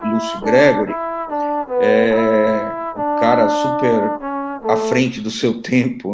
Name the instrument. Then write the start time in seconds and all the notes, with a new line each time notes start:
trombone
0.00 E4
0.44 D4
0.87 E4
1.29 D4
1.67 B3
2.14 E4
2.95 D4
4.19 C#4
4.61 A3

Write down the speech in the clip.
Lúcio Gregory, é, um cara super à frente do seu tempo,